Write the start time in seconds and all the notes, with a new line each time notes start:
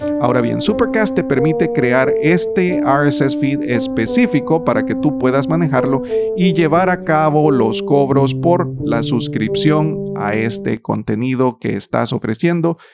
0.00 D4
0.68 C4
1.35 A#3
2.00 A3
2.68 D4
3.71 C4
4.05 B3
4.72 C4
5.75 B3
6.08 A3
6.40 G3
6.74 F#3
7.41 G3
8.10 C3
8.79 D3
9.46 G3